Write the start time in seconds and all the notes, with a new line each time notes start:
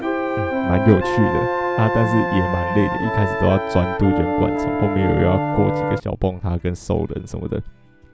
0.00 E4 G4 C5 G5
0.50 C4 E4
0.99 F4 A5
2.00 F3
2.98 C#4 E4 A4
3.49 G5
4.00 D4 F5
4.53 E4
4.98 D3 D4
5.52 B4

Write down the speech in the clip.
嗯，蛮有趣的。啊，但是也蛮累的，一开始都要钻杜鹃灌丛，后面又要过几个小崩塌跟兽人什么的，